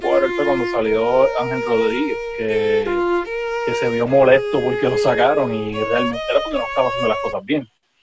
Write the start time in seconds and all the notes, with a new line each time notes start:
0.01 F4
0.83 A#4
2.48 A4
2.86 F4
3.25 A#4
4.09 G#4
5.72 C#5
6.13 D#5
6.53 C#5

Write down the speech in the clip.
cuadro fue cuando salió Ángel Rodríguez, que que se vio molesto porque lo sacaron y realmente era porque no estaba haciendo las cosas bien.